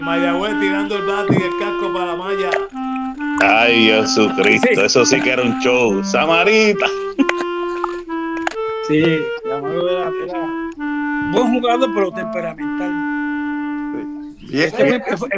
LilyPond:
\new Staff \with { instrumentName = "clarinet" } { \time 4/4 \tempo 4 = 134 cis'4 d'4 g'4 f'4~ | f'4 g'4 c'4 d'4 | c'2. d'4 | c'4 g4 a'4 g'4 |
f'2 e'4 a'4 | ais'4 a'8 g'8 fis'4 e'4 | d'2 e'4 a4 | d'1 | }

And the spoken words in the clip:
Mayagüez tirando el bate y el casco para la malla. Ay, Jesucristo, eso sí que era un show. Samarita. Sí, Samaro era, era buen jugador, pero temperamental. Y este, fue,